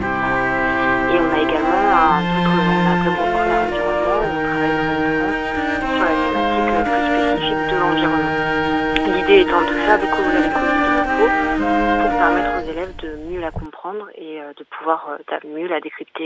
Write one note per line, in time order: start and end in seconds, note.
0.00 1.58 C3
0.00 2.10 E4
0.00 1.57 G4
0.00 1.58 C5
1.57 2.09 C4
1.57 3.67 C5
1.57 2.12 G5
2.09 3.14 F3
2.09 4.20 F4
2.09 3.16 A5
3.16 3.68 A3
3.16 3.69 F5
3.68 4.21 A#3
3.68 5.80 A#4
3.68 4.20 D5
4.20 5.29 D#3
4.20 6.84 D#4
4.20 6.31 G5
5.29 5.55 D#4
5.55 5.81 D4
5.80 6.06 C4
5.80 6.85 C5
6.06 6.33 A#3
6.31 6.86 G#3
6.31 7.36 F5
6.84 7.36 A#3
6.84 7.36 D4
6.84 10.53 A#4
7.36 8.94 D#3
7.36 9.46 D#4
7.36 9.45 G5
8.96 9.48 D#4
9.45 10.00 D4
9.45 9.98 F4
9.45 9.71 A#5
9.76 10.00 G#5
9.98 10.51 D#4
9.98 10.24 D#4
9.98 11.58 G5
10.24 10.51 D4
10.51 10.77 C4
10.51 11.06 D4
10.51 11.06 D5
10.79 11.04 B3
11.04 11.30 C4
11.04 12.06 D#4
11.04 11.58 G4
11.30 11.56 A#3
11.57 12.10 G#3
11.57 12.10 C5
11.57 12.66 F5
12.06 12.59 D4
12.06 12.35 A#4
12.12 12.65 A#3
12.35 12.62 G#4